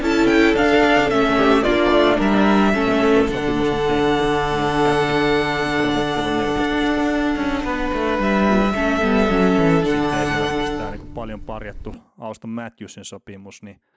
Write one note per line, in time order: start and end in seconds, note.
0.00 0.55 C#4
0.00 0.57 E4
0.00 1.36 A4
0.00 0.26 A5
0.26 0.54 G5
0.56 1.11 D4
0.56 1.09 D4
0.56 1.09 F5
1.09 1.65 A3
1.09 1.64 C#4
1.09 1.63 E5
1.36 1.63 G4
1.63 1.91 A#3
1.63 2.73 D4
1.63 2.17 F4
1.63 2.17 D5
1.91 2.18 A3
2.17 2.74 G3
2.17 2.72 A#4
2.17 3.30 E5
2.73 3.28 A3
2.73 3.28 C#4
2.73 7.64 A4
3.28 6.55 D3
3.28 8.74 D4
3.28 8.21 F#5
6.57 7.36 D4
7.36 7.63 C#4
7.63 7.91 B3
7.63 8.73 B4
7.93 8.18 A3
8.18 8.73 G3
8.18 9.85 E5
8.74 9.01 A3
8.74 9.01 C#4
8.74 10.93 A4
9.01 9.29 G3
9.01 9.29 B3
9.29 9.56 F#3
9.29 9.81 C#4
9.57 9.84 E3
9.81 10.93 D3
9.81 10.90 D4
9.81 10.94 F#5